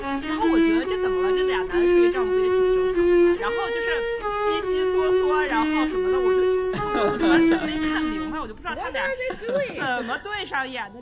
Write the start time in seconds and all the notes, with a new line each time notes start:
0.00 C#4
0.22 D#4
0.41 E4
0.83 F#4
1.72 F4
2.12 F#4
2.94 F4
3.38 A#4
4.21 G#4
4.62 F#4
5.49 D#4
5.90 F#4
6.77 G#4
7.19 E4
7.59 D#4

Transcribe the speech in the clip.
然后我觉得这怎么了？这俩男的睡一帐篷不也挺正常的吗？然后就是稀稀嗦嗦，然后什么的，我就就我我就完全没看明白，我就不知道他俩怎么对上眼的。